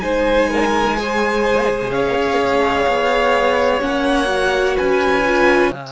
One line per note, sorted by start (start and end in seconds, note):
0.00 1.90 G#3
0.00 0.96 D#4
0.00 0.50 C5
0.00 1.90 G#5
0.50 0.97 A#4
0.96 3.80 G#4
0.96 1.93 C5
1.90 2.85 C#4
1.90 4.76 C#5
1.90 3.81 F5
2.86 3.81 B3
3.80 4.76 A#3
3.80 4.25 C#4
3.80 4.76 F#5
4.25 5.20 F#4
4.76 5.72 C#4
4.76 5.71 B4
4.76 5.72 G#5
5.25 5.72 F4